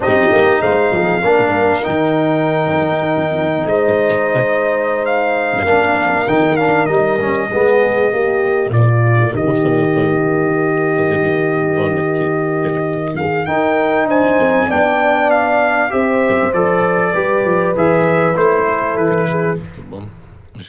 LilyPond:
<<
  \new Staff \with { instrumentName = "trumpet" } { \time 4/4 \tempo 4 = 98 dis''4 f''2 g''4~ | g''2 dis''2~ | dis''16 f''2 g''8 f''8 dis''8.~ | dis''2~ dis''16 d''4 dis''8.~ |
dis''1~ | dis''4. f''8 g''4 gis''4 | g''4 f''4 e''4 d''4~ | d''4 e''4 c''4 b'4 | }
  \new Staff \with { instrumentName = "horn" } { \time 4/4 g'4 c''8 gis'8 ais'2~ | ais'2 c''2~ | c''4~ c''16 ais'2~ ais'8.~ | ais'16 gis'4 g'4 f'4 g'8.~ |
g'1~ | g'4. gis'8 ais'4 c''4 | d''2 c''2 | b'2~ b'8 a'4 gis'8 | }
  \new Staff \with { instrumentName = "trombone" } { \time 4/4 dis'2 d'4 dis'4~ | dis'1~ | dis'4~ dis'16 d'4 dis'8 d'8 dis'8 cis'16~ | cis'16 b4 ais2~ ais8.~ |
ais1~ | ais2 dis'2 | d'2 g'4 a'4 | g'4 gis'4 e'2 | }
  \new Staff \with { instrumentName = "tuba" } { \time 4/4 c'8 ais8 gis8 f8 ais4 dis4~ | dis2 gis2~ | gis4~ gis16 ais4 dis4 g8.~ | g16 gis4 ais4 ais,4 dis8.~ |
dis1~ | dis2 dis'4 d'8 c'8 | b2 c'4 f4 | g8 f8 e4 a4 e4 | }
>>